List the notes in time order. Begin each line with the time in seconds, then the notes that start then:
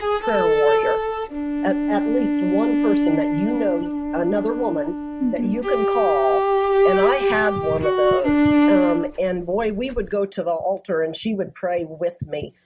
0.00 G#4
0.21 A4
1.28 D4
5.62 G4
7.82 F#4
8.22 D4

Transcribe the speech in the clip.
prayer warrior at, at least one person that you know, another woman that you can call. And I had one of those. Um, and boy, we would go to the altar and she would pray with me